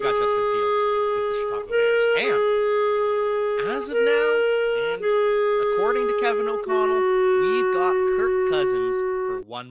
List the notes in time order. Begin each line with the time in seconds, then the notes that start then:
0.00 G#4
1.69 A#4
2.21 G#4
3.90 A#4
4.99 G#4
6.65 F#4